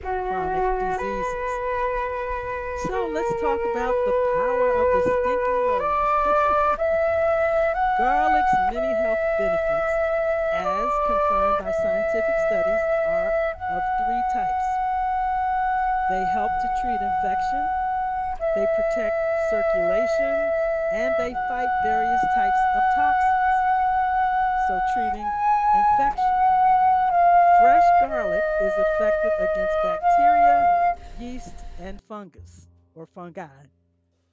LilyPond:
\new Staff \with { instrumentName = "flute" } { \time 4/4 \tempo 4 = 62 fis'4 b'2 ais'4 | b'2 d''4 e''4 | fis''4 e''2 d''4 | e''2 fis''2~ |
fis''2. e''4~ | e''2 fis''2~ | fis''2 gis''4 fis''4 | f''4 dis''2 f''4 | }